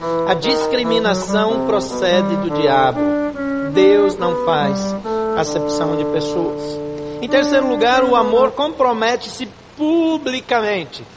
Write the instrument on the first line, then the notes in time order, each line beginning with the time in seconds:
bassoon
0.00 E3
0.42 D#3
0.82 E3
1.03 F#3
1.27 G3
1.46 C3
1.88 B2
2.09 G3
2.47 D3
2.94 D4
3.33 C#4
3.72 D4
4.19 B3
4.58 G3
5.03 A3
5.42 D3
7.26 D4
7.91 C#4
8.12 B3
8.33 A3